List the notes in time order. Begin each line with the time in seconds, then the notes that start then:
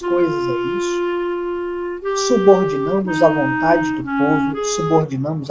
0.01 F4
2.01 G4
3.04 D#4
4.03 C#4
4.53 G#4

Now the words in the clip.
coisas a isso, subordinamos a vontade do povo, subordinamos